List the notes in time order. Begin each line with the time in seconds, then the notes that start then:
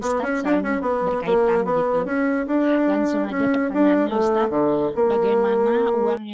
0.01 B3
0.22 C#4
0.44 D4
0.62 C#4
0.81 B3
1.26 A#3
1.64 B3
2.05 C#4
2.46 D4
3.29 C#4
3.73 D4
4.09 A3
4.49 D3
4.95 A#3